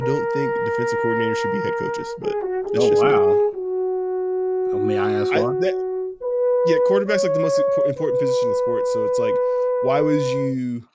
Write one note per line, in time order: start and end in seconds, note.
0.00 2.20 A#4
2.22 2.41 G#4
2.41 2.64 F#4
2.64 3.53 G#4
3.53 6.18 F#4
6.20 7.05 B4
7.05 7.93 C#5
7.96 10.58 B4